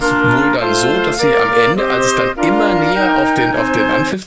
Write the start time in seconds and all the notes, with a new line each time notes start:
0.00 A#3 D4 F4 A#4
0.58 A3 F4 C5 F5
1.17 A#3 A#4 D5
1.75 C4 G4 C5 D#5
2.35 D4 F4 A#4 F5
2.94 D#4 G5
3.52 C4 C5 G#5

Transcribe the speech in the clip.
es wohl dann so, dass sie am Ende, als es dann immer näher auf den, auf den Anpfiff